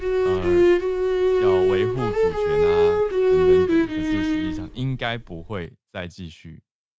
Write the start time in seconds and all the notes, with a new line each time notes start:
0.00 F#4
0.43 F4
0.79 F#4
1.98 G#4
2.14 A4
2.32 G#4
3.10 F#4
3.68 E4
3.87 D#4